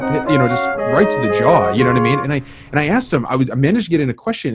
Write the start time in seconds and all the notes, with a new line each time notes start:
0.00 C4 D#4 D#5 F#5
0.24 C#4 F4 C#5 F5
0.49 F#4
0.75 G#3 G#4 D#5
1.01 D#4
1.27 G#4 C5
1.52 F#4
1.75 C#3 F4 G#4 C#5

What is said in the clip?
you know, just right to the jaw. You know what I mean? And I and I asked him, I, was, I managed to get in a question,